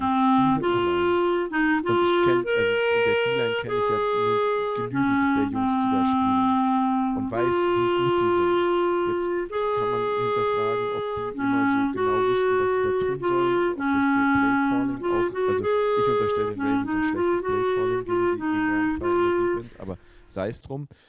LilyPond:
\new Staff \with { instrumentName = "clarinet" } { \time 4/4 \tempo 4 = 98 c'4 f'4. dis'8 f'4 | ais'2 gis'2 | cis'4 c'2. | f'2.~ f'8 gis'8~ |
gis'2~ gis'8 cis'4 fis'8~ | fis'4. f'4 cis'4.~ | cis'8 f'8 fis'8 gis'4. cis'8 dis'8 | f'8 fis'4 f'8 dis'4 f'4 | }